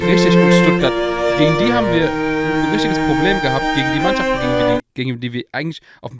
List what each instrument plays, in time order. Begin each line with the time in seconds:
0.00 cello F3, viola F4, violin A4 C5
0.79 cello A#3, violin A#4 D5
1.60 cello A#2
1.99 cello D#3, viola D#4, violin G5
3.61 cello D#4
4.00 cello C4, violin C5
4.35 cello B3, viola D4, violin D5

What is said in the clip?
richtig und Stuttgart. Gegen die haben wir ein richtiges Problem gehabt, gegen die Mannschaften, gegen, die, gegen die wir eigentlich auf dem